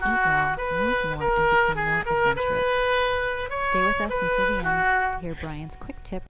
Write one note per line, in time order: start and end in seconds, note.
0.00 0.57 F#4
0.57 1.15 B4
1.20 1.75 A#4
1.75 2.04 G#4
2.05 2.34 A#4
2.35 3.49 B4
3.49 4.08 C#5
4.09 4.63 B4
4.63 5.21 F#4